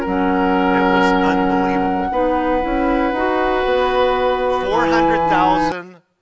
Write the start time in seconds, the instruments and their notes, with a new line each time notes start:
0.00 bassoon F#3, clarinet C#4, oboe A#4, flute F#5
2.11 bassoon B3, clarinet D#4, oboe B4
2.61 bassoon C#4, clarinet E4
3.12 bassoon D#4, clarinet F#4
3.65 bassoon B3
4.70 bassoon E3, clarinet E4, flute G#5
5.24 clarinet D#4